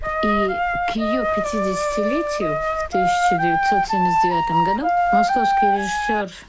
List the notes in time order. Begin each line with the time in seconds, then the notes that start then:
0.02 D#5
0.47 F5
0.97 D#5
1.44 D5
2.39 D#5
2.91 F5
3.38 G5
3.88 A5
4.30 A#5
4.82 F5
5.28 G5
5.74 G#5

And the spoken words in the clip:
И к ее 50-летию в 1979 году московский режиссер